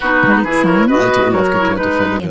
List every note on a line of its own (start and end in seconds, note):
0.00 0.44 B3
0.00 0.47 D#4
0.00 0.42 F#4
0.00 0.66 B4
0.43 0.88 E3
0.43 0.88 E4
0.43 0.66 G#4
0.66 0.87 A#4
0.66 0.88 C#5
0.87 1.31 B3
0.87 1.55 F#4
0.87 1.31 B4
0.87 1.32 D#5
1.31 1.75 F#3
1.31 1.75 A#4
1.31 1.76 C#5
1.57 1.75 E4
1.75 2.20 G#3
1.75 2.20 D#4
1.75 2.19 B4
1.75 2.20 B4